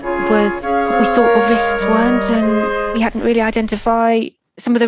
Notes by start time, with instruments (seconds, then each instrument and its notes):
0.00 bassoon C#3, clarinet F4, oboe G#4, flute C#5
0.61 bassoon C#4, clarinet G#4, oboe C#5, flute F5
0.90 bassoon C4
1.19 bassoon A#3, clarinet A#4
1.51 bassoon G#3
1.78 bassoon G3, flute D#5
2.39 bassoon G#3, clarinet G#4, oboe C5